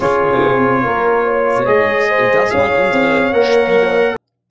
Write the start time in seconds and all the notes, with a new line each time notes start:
0.00 C#4 F4 G#4 C#5
0.42 C4
0.82 A#3 A#4
1.24 C#5
1.65 G#3 G#4 D#5
2.08 C5
2.50 C#4 C#5 F5
2.92 C4
3.32 A#3 A#4 F#5